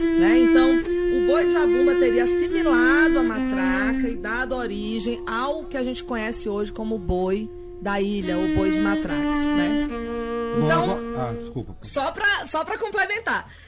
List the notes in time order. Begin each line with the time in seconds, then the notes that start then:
0.00 E4
0.86 F4
2.50 E4
3.33 C4
4.14 F4
8.23 D#4
9.09 D4
9.89 A#3